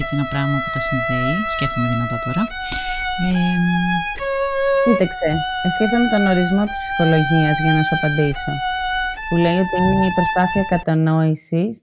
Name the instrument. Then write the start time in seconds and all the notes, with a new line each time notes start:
violin
0.00 E5
2.50 F#5
3.33 G#5
4.18 C#5
5.03 F#5
6.66 G5
8.35 F#5
9.16 A5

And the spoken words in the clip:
έτσι ένα πράγμα που τα συνδέει. Σκέφτομαι δυνατά τώρα. Ε, Κοίταξε, σκέφτομαι τον ορισμό της ψυχολογίας για να σου απαντήσω. Που λέει ότι είναι η προσπάθεια κατανόησης